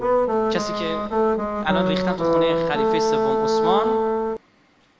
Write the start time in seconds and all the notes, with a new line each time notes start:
0.00 B3
0.27 A3
0.54 G#3
1.09 A3
1.36 G#3
1.67 F#3
2.17 E3
2.73 A3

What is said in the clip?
کسی که الان ریختن تو خونه خلیفه سوم عثمان